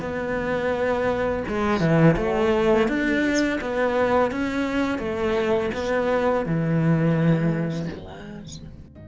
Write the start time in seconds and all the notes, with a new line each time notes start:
0.00 B3
1.48 G#3
1.80 E3
2.16 A3
2.88 D4
3.60 B3
4.31 C#4
4.98 A3
5.74 B3
6.45 E3